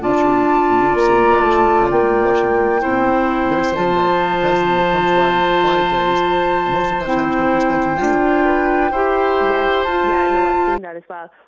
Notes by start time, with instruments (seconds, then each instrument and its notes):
0.00 bassoon D4, clarinet F4, oboe D5, flute A5
0.94 bassoon A#3, flute A#5
1.40 bassoon A3, flute A5
1.90 bassoon A#3, flute G5
2.79 bassoon C4, clarinet E4, oboe C5
3.74 bassoon F3, clarinet F4, flute A5
7.04 bassoon C4, clarinet E4, flute G5
7.97 bassoon D4, clarinet F4
8.44 oboe B4
8.91 bassoon E4, clarinet G4, oboe C5
9.83 bassoon F4, clarinet F4, flute A5